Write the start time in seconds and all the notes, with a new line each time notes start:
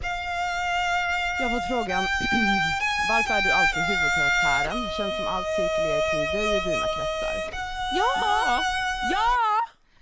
0.03 F5
1.88 G5
2.80 G#5
3.26 G5
3.72 F5
4.70 D#5
7.52 F#5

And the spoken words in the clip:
Jag har fått frågan, varför är du alltid huvudkaraktären? Känns som allt cirkulerar kring dig i dina kretsar. Ja! Ja!